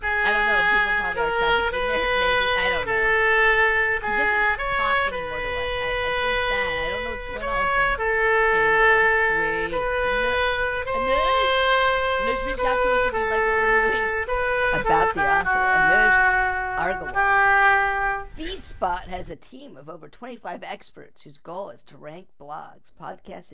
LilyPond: \new Staff \with { instrumentName = "oboe" } { \time 4/4 \tempo 4 = 105 gis'2 ais'4 b'4~ | b'4 a'2 gis'4 | cis''4 b'2.~ | b'4 cis''4 a'2~ |
a'4 b'2 c''4~ | c''2 b'4 a'4~ | a'4 b'4 a'8 g'8 fis'4~ | fis'2 g'2 | }